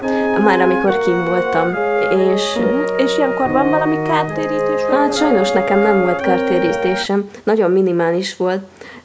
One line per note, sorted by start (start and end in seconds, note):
0.00 0.86 C4
0.00 0.41 D#4
0.00 0.84 G#4
0.00 0.87 G#5
0.41 0.84 F4
0.84 1.70 A#3
0.84 1.72 F#4
0.84 1.27 A#4
0.84 1.73 F#5
1.30 1.72 C5
1.70 2.56 G#3
1.70 2.58 G#4
1.70 3.45 C#5
1.70 2.16 F5
2.17 5.15 D#5
2.58 3.44 F#3
2.58 3.43 A#4
3.43 4.27 D#3
3.43 4.28 F#4
3.43 3.85 C5
3.85 4.28 A#4
4.27 5.12 G#3
4.27 6.21 G#4
4.27 5.12 C5
5.12 6.24 C#4
5.12 7.05 C#5
5.12 6.19 F5
6.19 6.67 C4
6.19 7.06 A#4
6.19 7.05 G5
6.68 7.06 A#3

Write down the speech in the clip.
már amikor kim voltam. És, uh-huh. és ilyenkor van valami kártérítés? Hát valami? sajnos nekem nem volt kártérítésem, nagyon minimális volt.